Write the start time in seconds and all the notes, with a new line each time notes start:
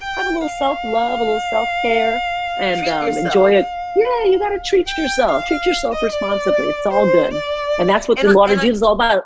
0.00 G5
0.40 F5
4.85 G5
5.28 F5
5.91 D#5
6.11 D5
6.90 C5
7.31 D5